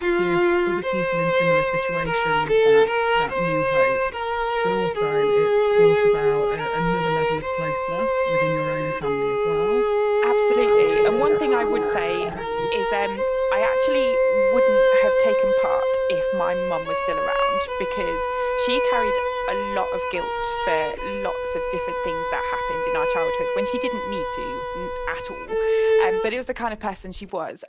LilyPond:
\new Staff \with { instrumentName = "violin" } { \time 4/4 \tempo 4 = 73 f'4 c''4. ais'8 a'8 ais'8 | c''4 ais'4 gis'2 | ais'4 c''2 gis'4~ | gis'2. ais'4 |
c''1~ | c''8 cis''4 b'2~ b'8~ | b'8 ais'4 b'2~ b'8~ | b'2. a'4 | }